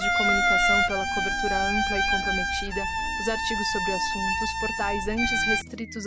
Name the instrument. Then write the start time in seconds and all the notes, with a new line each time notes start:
violin
0.00 F5
0.89 G5
2.71 A5
5.17 G5